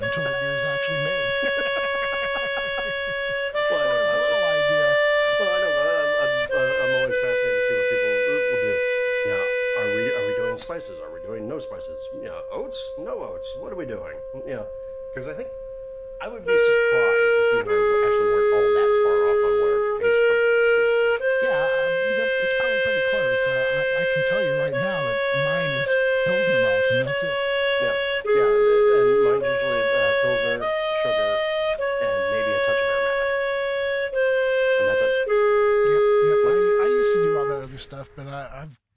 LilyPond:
\new Staff \with { instrumentName = "clarinet" } { \time 4/4 \tempo 4 = 51 cis''2. d''4~ | d''4. c''8 b'2~ | b'4 c''2.~ | c''2 ais'4 gis'4~ |
gis'4 ais'4 c''2~ | c''4 cis''4 c''4 cis''4 | gis'4 cis''4 dis''4 cis''4~ | cis''4 c''4 gis'2 | }